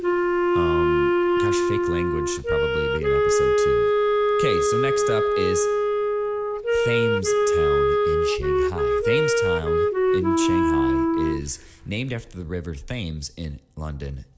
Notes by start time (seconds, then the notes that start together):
0.00 F4
2.43 A#4
3.01 G#4
6.63 A#4
7.22 G#4
8.39 F#4
8.74 G#4
9.01 A#4
9.62 G#4
9.91 F#4
10.21 E4